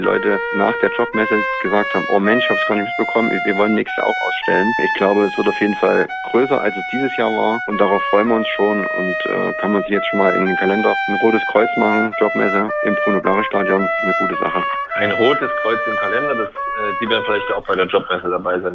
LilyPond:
\new Staff \with { instrumentName = "trumpet" } { \time 4/4 \tempo 4 = 109 ais'2 c''4 cis''4 | dis''4 f''2 fis''4 | a''4 gis''2 fis''4~ | fis''2 cis''4 dis''4~ |
dis''2 e''4 g''4~ | g''4 f''4 e''4 d''4 | c''8 d''8 e''4 cis''4 e''4 | d''2 cis''4 b'4 | }